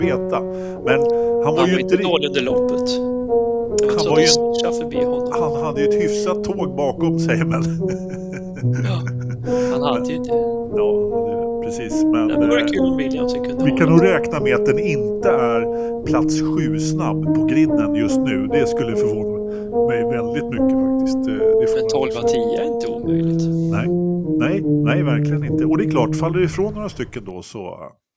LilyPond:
\new Staff \with { instrumentName = "tuba" } { \time 4/4 \tempo 4 = 73 fis4 ais4 fis4 b4 | ais8 gis8 ais4 b8 ais8 gis4 | fis8 e4 fis4 b,4 b8~ | b8 ais8 gis8 ais4 dis'8 d'8 c'8 |
b8 c'8 ais8 gis4 ais4 dis8~ | dis4 dis'8 d'8 c'8 ais8 gis4 | ais4 c'4 a4 ais4 | e4 f8 dis8 d4 dis4 | }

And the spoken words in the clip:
veta. Men han var Han ju var inte... dålig under loppet. Det var Han var ju en- förbi honom. Han hade ju ett hyfsat tåg bakom sig, men... Ja, han hade ju det. Ja, han hade ju det. Precis. Men Det vore eh, kul om Williamson kunde vi hålla. kan nog räkna med att den inte är plats sju snabb på griden just nu. Det skulle förvåna mig väldigt mycket faktiskt. Eh, Det Men man 12 ändå av säga. 10 är inte omöjligt. Nej. Nej, nej, verkligen inte. Och det är klart, faller det ifrån några stycken då så...